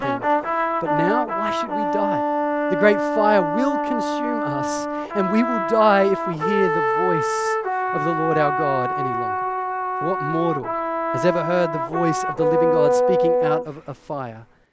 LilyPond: \new Staff \with { instrumentName = "trombone" } { \time 4/4 \tempo 4 = 141 cis'8 d'8 e'4 d'4 e'4 | d'1~ | d'1 | e'2. a'4~ |
a'2 fis'2~ | fis'1~ | fis'4 e'2. | fis'4 b2. | }